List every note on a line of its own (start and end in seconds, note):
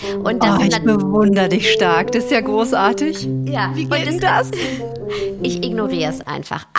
0.01 0.21 G3
0.23 0.41 F#3
0.41 0.80 E3
0.80 1.20 D3
1.21 1.61 G3
1.63 2.03 A3
2.04 2.41 B3
2.41 2.81 C4
2.81 3.20 G3
3.20 4.60 C3
4.60 4.79 C4
4.79 4.99 A#3
5.00 5.17 G#3
5.17 5.37 G3
5.40 5.80 F3
5.80 6.20 C4